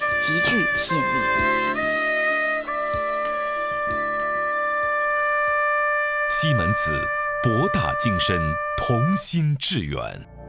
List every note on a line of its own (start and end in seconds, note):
0.00 0.87 D5
0.88 1.74 C5
1.74 2.62 D#5
2.66 9.25 D5